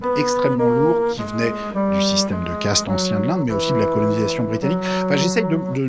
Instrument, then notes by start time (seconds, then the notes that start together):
bassoon
0.01 B3
0.57 A#3
1.17 G#3
1.73 G3
2.30 G#3
2.86 F#3
3.48 E3
4.60 F#3